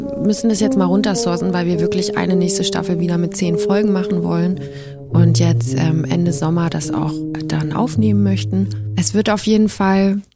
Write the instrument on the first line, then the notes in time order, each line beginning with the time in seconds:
tuba
0.00 C#4
0.60 C4
1.12 A#3
1.71 G#3
2.27 G3
3.42 G#3
4.53 C#3
5.11 A#2
5.66 C3
6.25 C#3
6.81 D#3
7.94 G#2